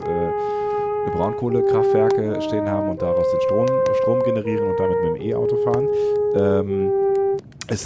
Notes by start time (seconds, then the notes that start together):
0.00 G#4
1.48 G4
2.22 D#4
2.97 C5
4.44 A#4
5.19 G#4
6.66 G4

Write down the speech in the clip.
äh, Braunkohlekraftwerke stehen haben und daraus den Strom, Strom generieren und damit mit dem E-Auto fahren. Ähm, es